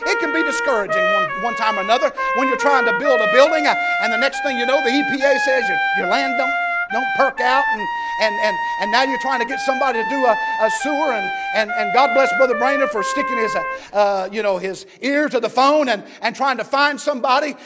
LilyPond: \new Staff \with { instrumentName = "trumpet" } { \time 4/4 \tempo 4 = 139 ais'2 dis''4 cis''4~ | cis''4 c''4 ais'4 dis''4 | f''2 g''2 | gis''4 g''4 f''2 |
g''4 a''4 ais''2~ | ais''2 g''4 a''4~ | a''4 g''2 f''4~ | f''4 d''4 c''2 | }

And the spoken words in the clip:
It can be discouraging one, one time or another when you're trying to build a building, uh, and the next thing you know, the EPA says your, your land don't don't perk out and, and, and, and now you're trying to get somebody to do a, a sewer and, and, and god bless brother brainerd for sticking his, uh, you know, his ear to the phone and, and trying to find somebody.